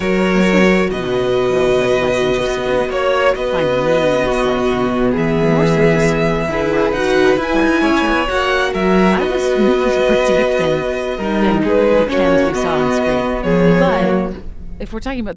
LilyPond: <<
  \new Staff \with { instrumentName = "violin" } { \time 4/4 \tempo 4 = 134 cis''2 dis''2~ | dis''2~ dis''8 cis''4 dis''8~ | dis''2.~ dis''8 e''8~ | e''2.~ e''8 fis''8~ |
fis''8 gis''2 fis''4 e''8~ | e''8 dis''2.~ dis''8~ | dis''2 b'4 cis''4 | dis''2 cis''2 | }
  \new Staff \with { instrumentName = "violin" } { \time 4/4 ais'2 b'2~ | b'2~ b'8 cis''4 b'8~ | b'4. fis'2 gis'8~ | gis'2~ gis'8 b'4.~ |
b'4. cis''2 ais'8~ | ais'8 b'2.~ b'8~ | b'4 ais'4 gis'4 fis'4~ | fis'2 gis'4 fis'4 | }
  \new Staff \with { instrumentName = "viola" } { \time 4/4 fis'1~ | fis'1~ | fis'4. b2~ b8~ | b2~ b8 gis'4 fis'8~ |
fis'8 e'2 fis'4.~ | fis'1~ | fis'4 dis'2 cis'4 | b2. ais4 | }
  \new Staff \with { instrumentName = "cello" } { \time 4/4 fis2 b,2~ | b,4. b4 ais4 b8~ | b2~ b8 b,4 e8~ | e2~ e8 e'4 dis'8~ |
dis'8 e'8 dis'8 cis'8 b8 ais4 fis8~ | fis8 b2.~ b8~ | b4 g4 gis4 ais4 | b2 f4 fis4 | }
>>